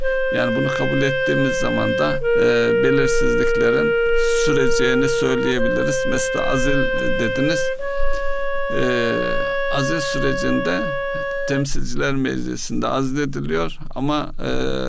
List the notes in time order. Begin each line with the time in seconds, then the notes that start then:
0.00 C5
2.21 A#4
5.55 C5
7.78 C#5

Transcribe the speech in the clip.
Yani bunu kabul ettiğimiz zaman da e, belirsizliklerin süreceğini söyleyebiliriz. Mesela azil dediniz. E, azil sürecinde temsilciler meclisinde azil ediliyor ama e,